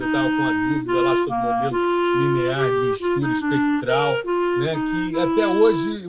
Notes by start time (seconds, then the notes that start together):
0.00 D#4
0.85 F4
1.28 A#3
1.70 F4
2.55 G4
3.00 F4
3.20 D#4
3.40 D4
3.85 A#4
4.24 F4
4.70 D#4
5.10 E4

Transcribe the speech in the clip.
eu estava com a dúvida lá sobre modelo linear de mistura espectral. Né, que até hoje